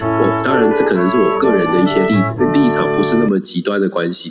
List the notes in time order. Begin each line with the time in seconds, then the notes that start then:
0.00 A2 C#4 E4 A4
0.46 A3 D4 F#4
0.69 G#4 B4
0.94 E4 A4 C#5
1.19 G3
1.40 F#3 A3 D5
1.64 E3 D4 G4
1.75 D3 F#4
1.85 G4 E5
1.92 A3
2.10 A2 C#4 E4
2.35 D3 A3 F#4 D5